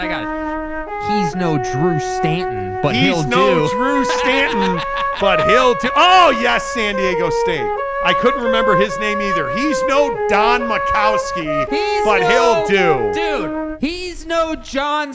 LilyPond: \new Staff \with { instrumentName = "flute" } { \time 4/4 \tempo 4 = 139 dis'2 gis'4 fis'4~ | fis'1 | b'2 ais'4 cis''4 | dis''4 cis''2. |
c''8 ais'4 gis'8 cis''4. c''8~ | c''8 cis''2 c''8 ais'8 gis'8~ | gis'8 cis''4 c''8 cis''8 dis''8 gis'4 | ais'4 gis'8 g'8 gis'4 dis'4 | }